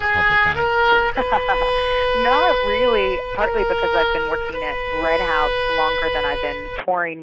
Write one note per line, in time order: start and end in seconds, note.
0.00 0.55 G#4
0.55 1.12 A#4
1.15 3.39 B4
3.39 4.52 A#4
4.53 6.80 B4